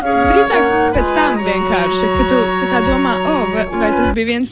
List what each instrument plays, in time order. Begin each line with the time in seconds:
0.00 bassoon C#4, clarinet G#4, oboe C#5, flute F5
0.47 bassoon A#3, clarinet C#4, flute F#5
0.68 clarinet D#4
0.91 bassoon G#3, clarinet F4, oboe B4, flute G#5
1.35 clarinet F#4, oboe C#5, flute A#5
1.42 bassoon F#3
3.68 bassoon C#4, clarinet F4, flute G#5
3.90 oboe B4